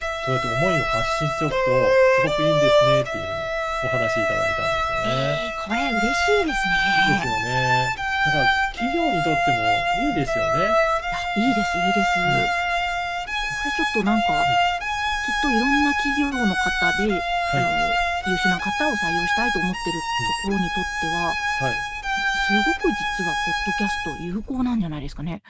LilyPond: \new Staff \with { instrumentName = "violin" } { \time 4/4 \tempo 4 = 79 e''2 c''4 d''4 | e''2.~ e''8 f''8~ | f''8 g''4 a''4 g''4 f''8~ | f''4. e''4 f''4.~ |
f''4. gis''4 f''4 gis''8~ | gis''4. fis''4 f''4. | fis''8 gis''4. ais''4 gis''4~ | gis''4 g''4 gis''2 | }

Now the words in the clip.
そうやって思いを発信しておくと、すごくいいんですねっていうふうにお話しいただいたんですよえね。えこれ嬉しいですね。いいですよね。だから、企業にとってもいいですよね。いや、いいです、いいです。うんこれちょっとなんか、うんきっといろんな企業の方で、はい。あの、優秀な方を採用したいと思ってるところにとっては、はい。すごく実は、ポッドキャスト有効なんじゃないですかね。